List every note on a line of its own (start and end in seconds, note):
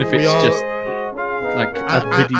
0.00 1.12 G#3
0.00 0.85 G#4
0.00 1.15 C5
0.00 1.14 D#5
0.85 1.14 F#4
1.12 1.40 C#4
1.12 1.43 F4
1.12 1.71 G#4
1.12 1.73 F5
1.41 1.69 B3
1.41 1.71 D#4
1.71 2.00 A#3
1.71 2.27 C#4
1.71 2.00 A#4
1.71 2.02 F#5
2.00 2.27 G#3
2.00 2.27 B4
2.00 2.27 G#5